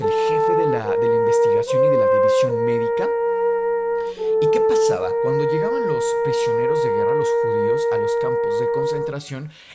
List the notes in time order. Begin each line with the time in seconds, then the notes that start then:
0.00 A4
0.84 A#4
1.66 C5
2.48 A#4
4.17 A4
4.99 A#4